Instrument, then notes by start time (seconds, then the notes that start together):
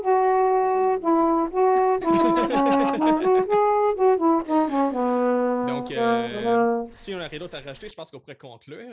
saxophone
0.00 F#4
0.99 E4
1.50 F#4
2.00 E4
2.48 C#4
2.97 D#4
3.20 F#4
3.46 G#4
3.94 F#4
4.17 E4
4.45 D#4
4.68 C#4
4.91 B3
5.93 A#3
6.31 G#3
6.41 A#3